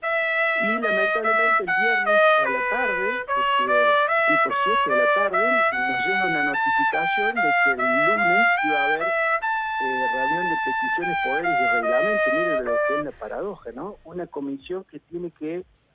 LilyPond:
\new Staff \with { instrumentName = "trumpet" } { \time 4/4 \tempo 4 = 147 e''2 dis''4 e''4 | fis''4 dis''4 b'2 | cis''4 d''4 e''4 cis''4 | d''4 e''4 fis''2 |
a''4 g''4 f''4 e''4 | f''4 g''4 e''4 a''4~ | a''2. g''4 | f''4 dis''2 d''4 | }